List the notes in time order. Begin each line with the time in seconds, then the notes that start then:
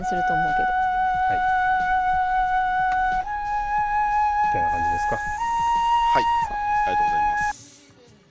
0.00 F#5
3.23 G#5
5.37 A#5
6.44 G#5